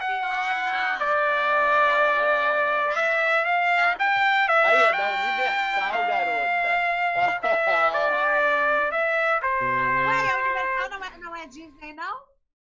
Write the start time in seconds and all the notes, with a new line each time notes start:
0.00 F#5
0.99 D5
2.95 E5
3.44 F5
3.98 G5
4.48 E5
4.93 G5
5.92 F5
7.42 E5
7.93 D5
8.91 E5
9.42 C5